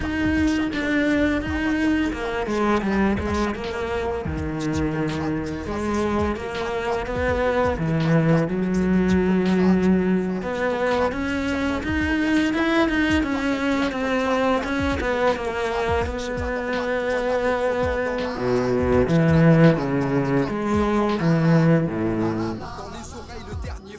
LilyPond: \new Staff \with { instrumentName = "cello" } { \time 4/4 \tempo 4 = 85 dis'4 d'4 dis'4 ais8 gis8 | g8 gis8 ais4 dis2 | gis4 ais4 b4 e4 | fis2~ fis8. b4 cis'16~ |
cis'8. dis'4 e'8 dis'8 cis'4 c'16~ | c'8. cis'8 b8 ais4 b4~ b16~ | b2 b,4 e4 | cis4 gis4 e4 a,4 | }